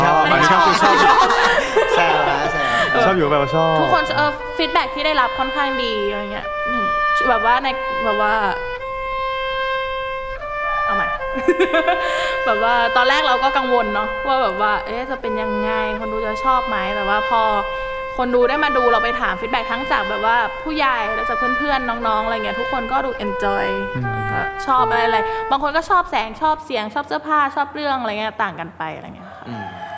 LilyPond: \new Staff \with { instrumentName = "oboe" } { \time 4/4 \tempo 4 = 75 g'4 a'8 ais'8 c''4 d''4 | c''4. b'8 c''2 | d''4. c''4 b'8 c''4~ | c''4 d''4 c''2~ |
c''2. b'4 | c''2. d''4 | c''2 d''4. c''8~ | c''4 b'4 g'4 a'4 | }